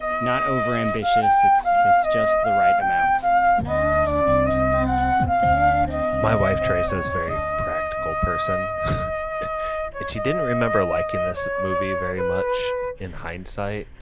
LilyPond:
\new Staff \with { instrumentName = "flute" } { \time 4/4 \tempo 4 = 148 dis''2~ dis''8 f''8 g''4 | f''4 dis''4 f''4 g''4 | f''4 dis''4 d''4 dis''4 | fis''4 f''4. dis''4.~ |
dis''4 cis''4 dis''2~ | dis''1~ | dis''8 cis''8 dis''2. | cis''2 b'2 | }